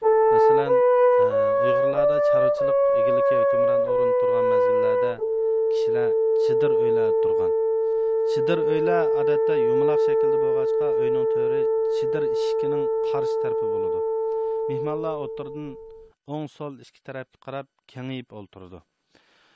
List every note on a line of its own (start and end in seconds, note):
0.01 0.66 A4
0.66 1.30 B4
1.30 1.94 C#5
1.94 2.57 D5
2.57 3.86 C#5
3.86 5.15 B4
5.18 16.12 A4